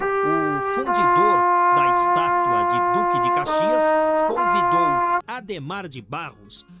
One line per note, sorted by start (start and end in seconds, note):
0.00 0.86 G4
0.86 3.46 F4
3.46 4.33 D#4
4.36 5.21 F4